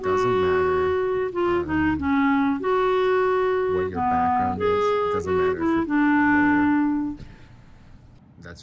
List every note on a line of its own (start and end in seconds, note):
0.00 1.30 F#4
1.32 1.64 F4
1.64 1.97 D#4
1.97 2.60 C#4
2.60 3.90 F#4
3.91 4.57 B3
4.57 5.22 G#4
5.23 5.56 F#4
5.56 5.86 E4
5.86 7.16 D4